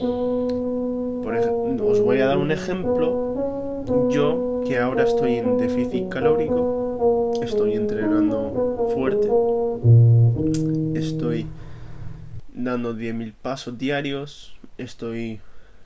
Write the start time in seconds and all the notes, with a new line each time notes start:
0.00 B3
1.29 A#3
1.78 G#3
2.30 F#3
2.83 B3
3.35 C#4
3.87 B3
4.94 A#3
5.43 B3
5.91 F#3
6.21 A#3
6.47 B3
6.98 A#3
7.50 G#3
8.01 D#4
8.27 C#4
8.54 B3
8.76 A#3
9.05 G#3
9.28 A#3
9.83 A#2
10.35 D#3